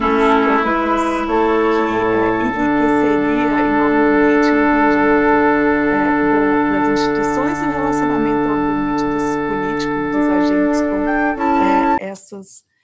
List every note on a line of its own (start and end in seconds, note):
0.00 0.64 A3
0.00 0.63 C#4
0.00 1.26 E4
0.00 0.62 A4
0.63 1.26 G#3
0.63 2.53 E4
0.63 1.27 B4
1.26 1.89 A3
1.26 11.98 A4
1.26 2.49 C#5
1.89 2.52 A2
2.49 10.11 D3
2.49 11.37 D4
2.49 11.02 F#5
10.11 11.35 D4
11.06 11.37 G5
11.35 11.98 C#4
11.35 11.98 E4
11.35 11.98 A5